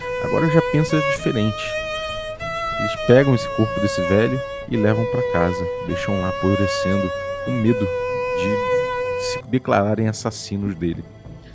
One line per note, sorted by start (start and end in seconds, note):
0.00 0.88 B4
0.88 1.18 C#5
1.18 2.36 D#5
2.39 2.95 E5
2.95 3.21 D#5
3.21 4.68 C#5
4.73 5.88 B4
5.88 7.65 C#5
7.65 9.41 B4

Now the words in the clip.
agora já pensa diferente. Eles pegam esse corpo desse velho e levam para casa, deixam lá apodrecendo, com medo de se declararem assassinos dele.